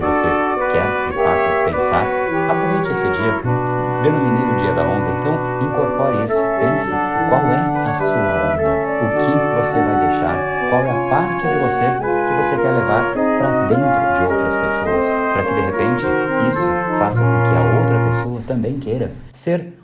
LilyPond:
<<
  \new Staff \with { instrumentName = "flute" } { \time 4/4 \tempo 4 = 105 d''2 e''4 d''8 cis''8~ | cis''2 b'2~ | b'2 d''4 e''4 | fis''2 e''4. d''8~ |
d''4 fis''4 gis''2 | fis''4 gis''4 cis''4 dis''4 | f''4 dis''2 cis''4 | c''2 ais'2 | }
  \new Staff \with { instrumentName = "trumpet" } { \time 4/4 a'4 b'4 cis''4 b'4~ | b'4 ais'4 fis'2~ | fis'2. a'4~ | a'4. b'16 cis''16 b'4 a'4~ |
a'2 d''4 cis''4~ | cis''4 b'4 ais'4 gis'8 fis'8 | f'4 ais'4 c''4. ais'8~ | ais'4 a'4 f'2 | }
  \new Staff \with { instrumentName = "saxophone" } { \time 4/4 fis'2 g'4 fis'4 | g'4 fis'8 e'8 d'2~ | d'2. cis'4 | d'2. cis'4 |
fis'2. f'4 | fis'4 f'2 dis'4 | cis'2 c'4 cis'8 f'8 | fis'8 c'8 f'8 dis'8 cis'2 | }
  \new Staff \with { instrumentName = "tuba" } { \time 4/4 d'4 b4 ais4 b4 | e4 fis4 b,2~ | b,2 b4 a8 g8 | fis8 e8 d4 g4 a4 |
d4 d'4 cis'8 b8 cis'4 | ais4 gis4 ais4 c'4 | cis'4 g4 a4 ais4 | dis4 f4 ais,2 | }
>>